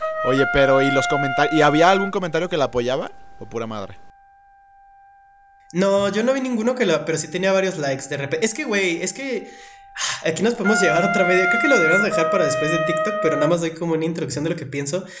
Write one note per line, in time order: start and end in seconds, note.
0.00 0.36 D#5
0.36 2.15 F5
2.15 10.64 G5
10.64 12.08 F5
12.10 13.54 D#5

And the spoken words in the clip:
Oye, pero ¿y los comentarios? ¿Y había algún comentario que la apoyaba? ¿O pura madre? No, yo no vi ninguno que la. Pero sí tenía varios likes de repente. Es que, güey, es que. Ah, aquí nos podemos llevar otra vez. Creo que lo deberíamos dejar para después de TikTok, pero nada más doy como una introducción de lo que pienso.